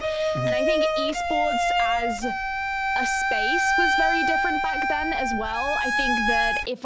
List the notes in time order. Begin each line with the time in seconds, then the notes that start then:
0.00 D#5
1.14 F5
2.21 G5
5.53 G#5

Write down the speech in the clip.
Mm-hmm. And I think esports as a space was very different back then as well. I think that if